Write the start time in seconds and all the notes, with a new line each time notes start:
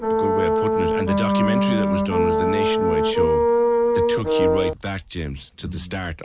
0.00 A3
1.05 G3
2.08 A3
3.13 A#3
4.23 D#3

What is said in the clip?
a good way of putting it. And the documentary that was done was the nationwide show that took you right back, James, to the start.